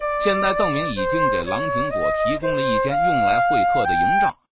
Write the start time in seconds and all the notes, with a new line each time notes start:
0.00 D5
0.96 C5
1.45 C#5
1.90 D#5
2.41 C5
2.89 F5
3.84 G5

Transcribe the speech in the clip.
现在邓明已经给郎廷佐提供了一间用来会客的营帐，